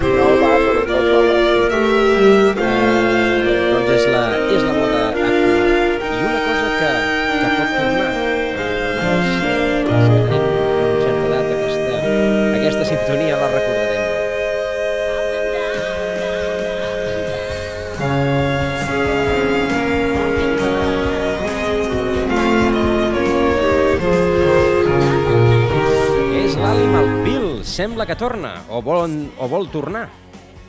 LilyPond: <<
  \new Staff \with { instrumentName = "violin" } { \time 4/4 \tempo 4 = 70 c''4 d''4 e''4 f''4 | d''4 dis''4 f''4 g''4~ | g''2 f''4. dis''8~ | dis''1~ |
dis''1~ | dis''4 f''2. | dis''2 f''8 dis''8 cis''4 | c''4 ais'2 gis'4 | }
  \new Staff \with { instrumentName = "clarinet" } { \time 4/4 g'8 a'8 ais'2 c''4~ | c''8 ais'4 a'8 ais'2~ | ais'4 c''2~ c''8 ais'16 gis'16 | g'2 ais'4 c''4~ |
c''1~ | c''4 cis''4 gis'4 ais'4~ | ais'4 gis'8 fis'8 f'4. g'8 | gis'2 g'4 dis'4 | }
  \new Staff \with { instrumentName = "viola" } { \time 4/4 e'4 f'4 g'4 f'4~ | f'4 dis'4 f'4 dis'4~ | dis'2~ dis'8 d'16 c'16 d'4 | ais2 dis'4 gis'4~ |
gis'1~ | gis'2 cis'2~ | cis'4 c'2 cis'8 dis'8 | f'2 dis'8 cis'8 c'4 | }
  \new Staff \with { instrumentName = "double bass" } { \time 4/4 c'4 ais4 a8 g8 a4 | ais4 c'4 d'4 dis'4~ | dis'8 d'8 c'8 ais8 gis8 f8 ais8 ais,8 | dis2 g4 gis4~ |
gis1~ | gis4 cis4 cis'8 c'8 ais8 gis8 | fis4 gis4 a4 ais4 | f8 dis8 cis8 ais,8 dis4 gis,4 | }
>>